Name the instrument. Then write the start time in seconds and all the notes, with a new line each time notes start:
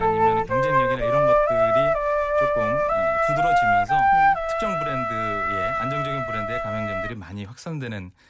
flute
0.00 A4
0.49 C5
0.99 D5
1.46 E5
1.94 D5
2.88 E5
3.37 F5
3.88 G5
4.34 E5